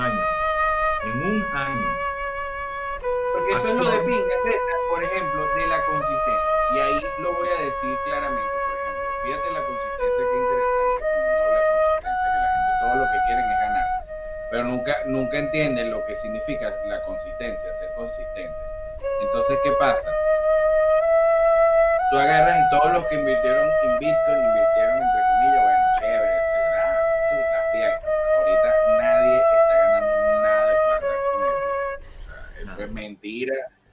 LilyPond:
\new Staff \with { instrumentName = "flute" } { \time 4/4 \tempo 4 = 60 dis''4 cis''2 b'4~ | b'4 cis''4 dis''4 cis''4~ | cis''2 b'4 dis''4 | fis''2 dis''2~ |
dis''2. cis''4 | dis''4 e''4 fis''4 dis''4 | e''4 fis''4 e''2 | dis''4 e''4 dis''4 cis''4 | }